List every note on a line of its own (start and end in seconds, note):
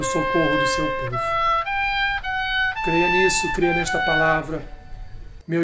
0.00 1.10 C5
1.11 1.65 E5
1.65 2.20 G5
2.23 2.75 F#5
2.75 3.58 A5
3.61 3.86 G5
3.86 4.41 F#5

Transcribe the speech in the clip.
o socorro do seu povo. Creia nisso, creia nesta palavra, meu